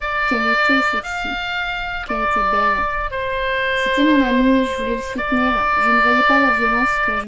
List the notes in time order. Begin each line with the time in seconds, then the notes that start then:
0.00 D5
1.03 F5
2.08 D5
3.10 C5
5.17 D5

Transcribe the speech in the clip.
qu'elle était sexy, qu'elle était belle. C'était mon ami, je voulais le soutenir, je ne voyais pas la violence que je